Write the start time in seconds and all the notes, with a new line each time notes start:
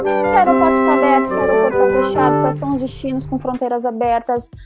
0.00 G3 D4 B4 G5
0.23 F5
0.43 C4 G4 E5
1.28 F#3 A4 D5
1.50 A3
1.70 G3 B3 G4 B4
1.94 C4
2.12 D3 D4 A4